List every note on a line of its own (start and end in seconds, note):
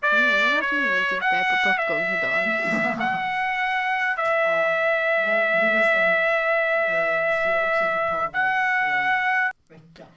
0.02 0.61 D5
0.61 1.20 C#5
1.20 1.78 F#5
1.78 2.96 E5
2.99 4.16 F#5
4.16 8.32 E5
8.33 9.51 F#5